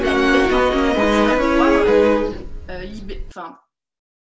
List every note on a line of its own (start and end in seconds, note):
0.00 0.50 A#3
0.00 0.49 C#4
0.00 0.91 F#4
0.00 0.49 F#5
0.49 0.72 B3
0.49 1.39 D#5
0.72 0.95 A#3
0.72 0.94 C#4
0.93 1.28 G#3
0.93 1.40 D#4
0.93 1.61 B4
1.28 1.36 B3
1.36 1.82 C#4
1.36 1.85 E4
1.36 1.84 C#5
1.64 2.32 G#4
1.85 2.32 G#3
1.85 2.30 D#4
1.85 2.31 B4